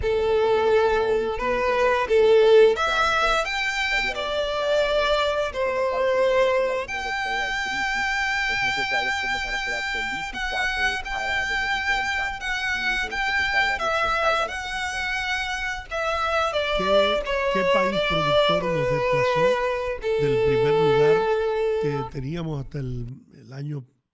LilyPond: \new Staff \with { instrumentName = "violin" } { \time 4/4 \tempo 4 = 87 a'2 b'4 a'4 | e''4 g''4 d''2 | c''2 g''2~ | g''2. fis''4 |
g''2 fis''4 g''4 | e''4 fis''2 e''4 | d''4 cis''4 d''4 b'4~ | b'4 a'2. | }